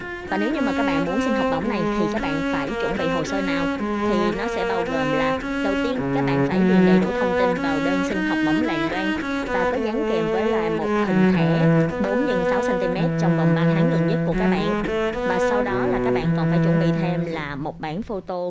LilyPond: \new Staff \with { instrumentName = "cello" } { \time 4/4 \tempo 4 = 111 f'8 dis'8 cis'4 c'4 gis4 | cis'4 ais8 c'8 cis'4 gis4 | ais4 c'4 cis'4 cis4 | fis4 b4 cis'4 dis'4 |
e'8 dis'8 cis'8 b8 a2 | gis8 fis8 e4 b2 | e2~ e8 fis8 gis8 a8 | b4 b,4 e2 | }